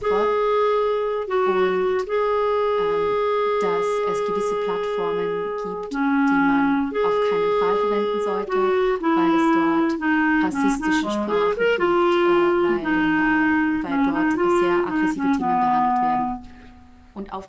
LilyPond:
\new Staff \with { instrumentName = "clarinet" } { \time 4/4 \tempo 4 = 117 gis'2~ gis'8 fis'4. | gis'1~ | gis'2.~ gis'8 cis'8~ | cis'4. gis'2~ gis'8~ |
gis'8 fis'4 e'2 dis'8~ | dis'8 cis'8 dis'8 gis8 gis'8 ais'8 f'4~ | f'4 dis'2 cis'8 dis'8 | f'4 dis'8 cis'8 b2 | }